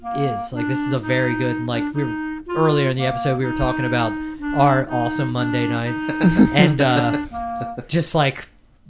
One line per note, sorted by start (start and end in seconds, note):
0.00 0.48 A#3
0.53 0.99 D4
0.99 1.69 D#4
1.69 1.92 D4
1.92 2.40 D#4
2.46 2.94 F4
2.95 3.40 A#3
3.40 4.37 D#4
4.38 4.85 D4
4.85 5.33 D#4
5.33 5.82 D4
5.82 6.79 D#4
6.80 7.28 D4
7.29 7.77 A#3